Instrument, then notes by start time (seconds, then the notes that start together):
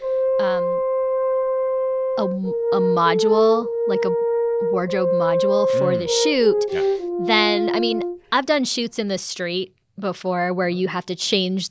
horn
0.00 C5
2.43 A#4
3.02 A4
3.62 A#4
4.85 C5
6.05 A#4
6.39 G#4
6.68 G4
6.98 F4